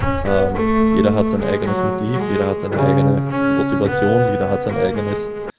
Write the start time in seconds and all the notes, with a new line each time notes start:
0.00 C#4
0.27 B3
0.57 A3
1.40 G#3
1.65 F#3
2.19 G#3
2.75 C#3
3.30 C#4
3.87 B3
4.70 A#3
4.94 G#3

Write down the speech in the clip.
Ähm, jeder hat sein eigenes Motiv, jeder hat seine eigene Motivation, jeder hat sein eigenes